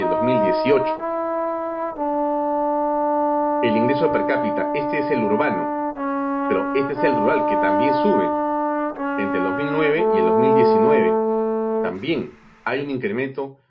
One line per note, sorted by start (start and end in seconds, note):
0.00 0.98 D#4
0.98 1.95 E4
1.95 5.95 D4
5.95 6.94 C#4
6.94 8.94 D4
8.95 9.95 C#4
9.95 11.95 A3